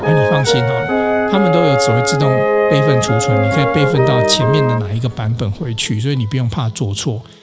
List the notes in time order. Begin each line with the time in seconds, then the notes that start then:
0.00 G#3 D#4 C5 G#5
0.44 A#3 A#4 C#5 F#5
0.87 C4 G#4 D#5
1.31 C#4 C#5 F5
2.19 G#3 C5 D#5
3.06 C#4 C#5 F5
3.29 C4
3.49 A#3 C#4
3.76 G#3 C5
3.93 G3 D#4 A#4 D#5
4.40 G#3 G#4 C5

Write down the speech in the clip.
哎，你放心好了，他们都有只会自动备份储存，你可以备份到前面的哪一个版本回去，所以你不用怕做错。